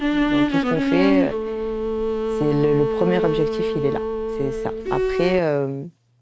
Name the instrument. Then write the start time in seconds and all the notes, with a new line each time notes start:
viola
0.00 D4
0.50 C#4
0.62 B3
0.75 C#4
1.29 A3
4.85 F#4